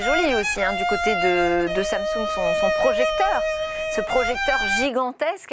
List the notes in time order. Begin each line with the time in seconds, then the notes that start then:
0.00 F5
0.30 G5
0.43 G#5
0.58 F5
1.66 D#5
4.08 F5
4.34 G5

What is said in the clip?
jolies aussi hein, du côté de, de Samsung, son, son, projecteur, ce projecteur gigantesque.